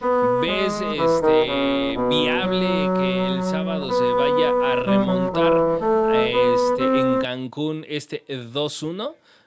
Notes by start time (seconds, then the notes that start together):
0.01 B3
0.46 G#3
0.97 E3
1.21 D#3
1.46 C#3
1.94 B2
2.41 F#3
3.87 B3
4.85 G3
5.06 F#3
5.32 E3
5.79 A3
6.32 B3
6.77 C4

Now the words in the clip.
¿Ves este viable que el sábado se vaya a remontar este, en Cancún este 2-1?